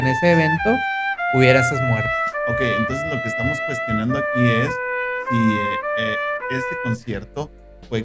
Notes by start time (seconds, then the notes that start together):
0.00 A5
0.58 G5
1.17 F5
1.73 E5
2.32 D5
2.89 E5
4.09 D5
4.66 B4
5.25 C5
5.82 D5
6.40 B4